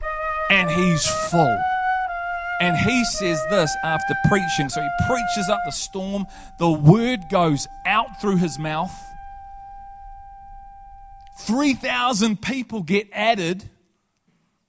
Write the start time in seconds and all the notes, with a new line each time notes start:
0.01 D#5
0.51 D5
1.03 D#5
1.31 F5
1.56 F#5
2.07 F5
3.13 D#5
3.64 G5
4.71 F5
5.74 G5